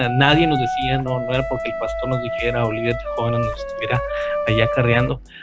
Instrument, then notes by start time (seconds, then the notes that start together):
flute
0.00 F#5
1.04 E5
3.04 D5
3.56 C#5
4.07 D5